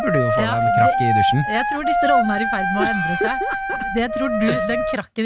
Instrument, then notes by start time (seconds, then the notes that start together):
flute
0.00 D#5
0.50 F5
0.91 G5
1.32 G#5
1.82 F5
2.23 G5
4.06 D#5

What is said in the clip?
burde jo få Ja, deg en krakk det- i dusjen. Jeg tror disse rollene er i ferd med å endre seg. Det jeg tror du, Den krakken